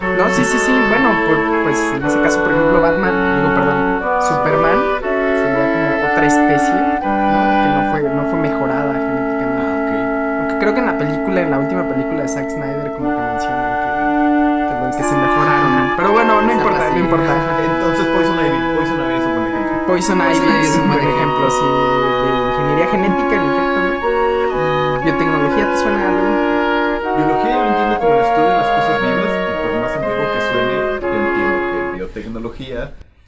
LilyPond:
<<
  \new Staff \with { instrumentName = "flute" } { \time 4/4 \tempo 4 = 60 cis''2 b'4 a'4 | d''4 e''4 fis''4 g''4 | e''1~ | e''4 fis''2 gis''4 |
a''4 gis''2. | ais''2 gis''2 | ais''8 gis''2~ gis''8 fis''4 | f''4 dis''2 cis''4 | }
  \new Staff \with { instrumentName = "oboe" } { \time 4/4 a'4. gis'8 fis'2~ | fis'8 b'8 a'2 b'4 | a'1~ | a'2. d''4 |
c''8 b'2.~ b'8 | cis''4 dis''2 cis''4~ | cis''8 dis''8 cis''8 b'8 ais'4. c''8 | cis''2 c''4 gis'4 | }
  \new Staff \with { instrumentName = "clarinet" } { \time 4/4 fis'4 e'4 d'4 cis'4 | b8 g'8 fis'8 e'8 d'8 cis'8 d'4 | cis'1~ | cis'4 d'2 f'4 |
fis'4 e'2.~ | e'4 fis'2 f'4 | fis'4 f'2 fis'8 gis'8 | ais'2 gis'8 fis'8 f'4 | }
  \new Staff \with { instrumentName = "bassoon" } { \time 4/4 fis8 gis8 a4 d8 e8 fis4 | b4 cis'4 d'4 g4 | a1~ | a4 d'2. |
dis'4 e'4 e4 e'8 dis'8 | cis'4 b2 cis'4 | ais8 b8 cis'4 d'4 dis'4 | ais8 gis8 fis8 dis8 gis4 cis4 | }
>>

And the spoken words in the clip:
No, sí, sí, sí. Bueno, pues, pues en ese caso, por ejemplo, Batman, digo, perdón, Superman sería como otra especie ¿no? Que no fue, no fue mejorada genéticamente. Ah, ok. Aunque creo que en la película, en la última película de Zack Snyder, como que mencionan que, que, lo, que se mejoraron. Pero bueno, no importa, no importa. Entonces Poison Ivy, Poison Ivy es un buen ejemplo. Poison, Ivy, es un buen ejemplo, sí, de, ingeniería genética, en efecto, ¿no? ¿Y biotecnología te suena algo? Biología yo lo entiendo como el estudio de las cosas vivas y por más ambiguo que suene, yo entiendo que biotecnología